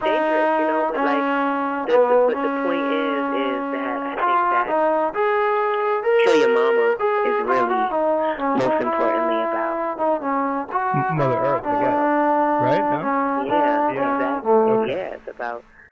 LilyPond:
\new Staff \with { instrumentName = "trombone" } { \time 4/4 \tempo 4 = 129 dis'2 cis'2 | b4 cis'2.~ | cis'4 f'4 dis'4 gis'4~ | gis'4 ais'2 gis'4 |
f'8 fis'8 dis'4 cis'8 dis'8 e'4~ | e'4. dis'8 cis'4 fis'4 | e'4 d'2. | cis'4 d'4 cis'4 a4 | }